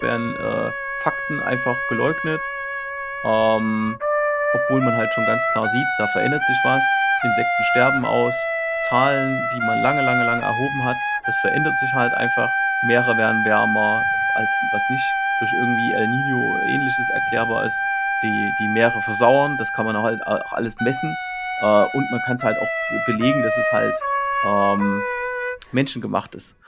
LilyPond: \new Staff \with { instrumentName = "trumpet" } { \time 4/4 \tempo 4 = 75 cis''1~ | cis''4 d''4 e''4 fis''4 | g''4 f''4 e''2 | f''4 gis''4 g''2~ |
g''1~ | g''1~ | g''2 fis''2 | e''4 dis''4 cis''4 b'4 | }